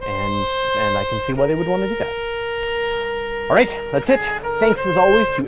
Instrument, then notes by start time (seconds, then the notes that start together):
oboe
0.00 C5
1.36 A#4
4.06 G#4
4.43 A#4
4.76 C5